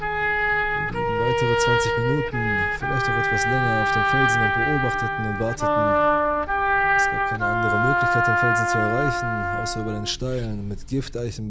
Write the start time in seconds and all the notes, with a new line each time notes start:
0.00 G#4
0.93 A#4
2.32 G#4
2.80 G4
5.58 D4
6.46 G4
7.38 F4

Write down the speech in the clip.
Wir blieben weitere 20 Minuten, vielleicht auch etwas länger, auf dem Felsen und beobachteten und warteten. Es gab keine andere Möglichkeit, den Felsen zu erreichen, außer über den steilen, mit Gifteichen